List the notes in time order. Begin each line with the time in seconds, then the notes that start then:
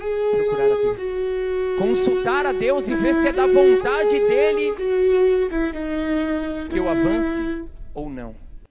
0.00 G#4
0.97 F#4
2.89 E4
3.34 F#4
3.80 G#4
4.78 F#4
5.50 E4
5.73 D#4
6.71 E4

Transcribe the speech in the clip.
procurar a Deus, consultar a Deus e ver se é da vontade dEle que eu avance ou não.